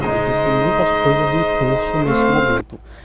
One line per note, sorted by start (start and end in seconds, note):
0.00 2.05 G#3
0.00 2.07 D#4
0.00 2.59 C5
0.00 2.05 D#5
2.05 2.59 A3
2.05 2.61 C4
2.05 2.61 F5